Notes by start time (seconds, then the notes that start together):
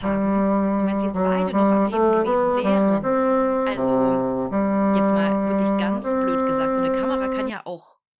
0.02 G3
1.13 F#3
1.52 G3
1.91 A3
2.25 B3
2.62 G3
3.02 C4
3.75 C3
4.50 G3
6.02 C4